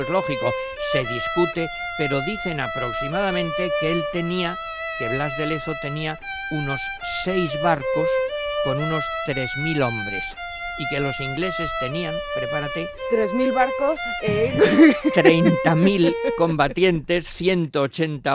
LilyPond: \new Staff \with { instrumentName = "violin" } { \time 4/4 \tempo 4 = 116 c''4. d''8 e''4 f''4~ | f''4 e''4 d''2 | e''1 | g''4. f''8 e''8 d''8 c''4 |
d''4 e''4 fis''4 g''4 | f''2 e''4 d''4~ | d''4 c''2 f''8 dis''8 | d''4 c''2 ais'4 | }